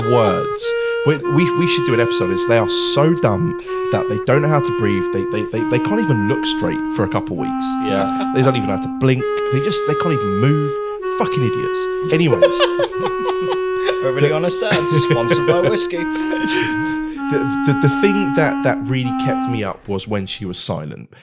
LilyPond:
\new Staff \with { instrumentName = "clarinet" } { \time 4/4 \tempo 4 = 98 gis'4 ais'4 f'2~ | f'2 fis'4 f'4~ | f'4 dis'2. | c'2. gis'4~ |
gis'2 fis'2 | f'4 fis'2. | f'2 dis'2 | cis'2. c'4 | }